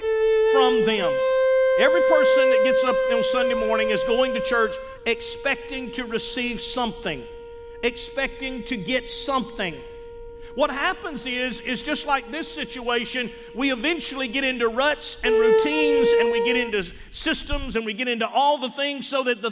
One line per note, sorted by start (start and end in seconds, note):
0.00 0.97 A4
0.97 4.97 C5
4.97 15.22 A#4
15.23 15.70 A4
15.70 16.70 A#4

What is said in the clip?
From them. Every person that gets up on Sunday morning is going to church expecting to receive something, expecting to get something. What happens is, is just like this situation, we eventually get into ruts and routines and we get into systems and we get into all the things so that the